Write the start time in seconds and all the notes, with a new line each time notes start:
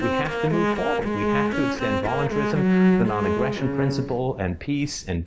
0.00 C4
0.26 A#3
0.50 G#3
0.76 A#3
1.03 G#3
1.52 C#4
1.78 C4
2.06 A#3
2.30 G#3
2.54 F#3
3.05 G#3
3.58 C#3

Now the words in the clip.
We have to move forward. We have to extend voluntarism, the non-aggression principle, and peace, and